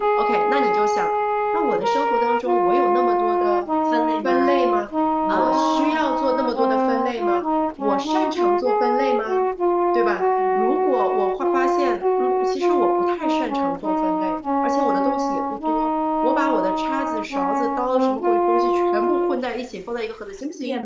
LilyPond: \new Staff \with { instrumentName = "saxophone" } { \time 4/4 \tempo 4 = 99 gis'2. ais'4 | f'2 dis'4 f'4 | dis'2~ dis'8. c'4 f'16~ | f'16 dis'8 cis'8 dis'8 f'8 gis'4 fis'8 f'16~ |
f'8. fis'2 f'4 fis'16~ | fis'8. f'4 dis'8 cis'8 dis'4 cis'16~ | cis'4.~ cis'16 dis'2~ dis'16~ | dis'8 cis'4 c'8 f'2 | }